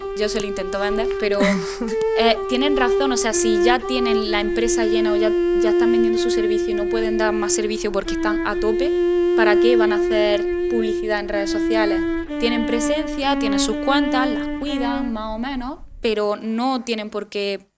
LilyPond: \new Staff \with { instrumentName = "viola" } { \time 4/4 \tempo 4 = 127 g'1 | a'4 g'2 f'4 | g'4 f'2.~ | f'1~ |
f'4 e'4 f'2~ | f'1 | e'2 d'2 | cis'4 d'2 cis'4 | }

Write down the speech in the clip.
Yo se lo intento vender, pero eh, tienen razón, o sea, si ya tienen la empresa llena o ya, ya están vendiendo su servicio y no pueden dar más servicio porque están a tope, ¿para qué van a hacer publicidad en redes sociales? Tienen presencia, tienen sus cuentas, las cuidan más o menos, pero no tienen por qué